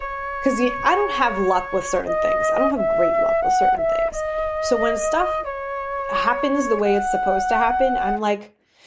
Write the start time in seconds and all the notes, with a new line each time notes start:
0.00 C#5
2.05 D#5
2.75 E5
3.42 F#5
3.76 E5
4.11 D#5
5.44 C#5
6.82 F#5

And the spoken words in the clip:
because I don't have luck with certain things. I don't have great luck with certain things. So when stuff happens the way it's supposed to happen, I'm like,